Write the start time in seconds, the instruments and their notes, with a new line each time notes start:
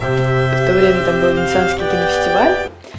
0.00 double bass C3, viola G4, clarinet C5, violin E5
0.89 double bass C4
1.35 violin F5
1.77 double bass B3, clarinet D5, violin G5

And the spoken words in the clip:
в то время там был Венецианский кинофестиваль,